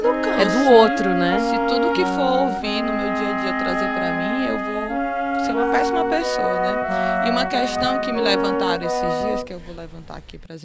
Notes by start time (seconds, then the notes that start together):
0.00 C4 D#4 G#4 D#5
0.63 C#4 F5
1.29 A#3 A#4
1.94 F#3 F#5
2.59 G#3 C4 G#4 D#5
4.87 C#4 F5
5.52 A#3 F#4 F#5
6.18 B3 D#5
6.82 F#3 A#3 E5
7.49 G#3 B3 D#5
8.13 A#3 C#4 C#5
8.79 B3 D#5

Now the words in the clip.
malucão. É do assim. outro, né? Se tudo que for ouvir no meu dia a dia eu trazer pra mim, eu vou ser uma péssima pessoa, né? E uma questão que me levantaram esses dias, que eu vou levantar aqui para as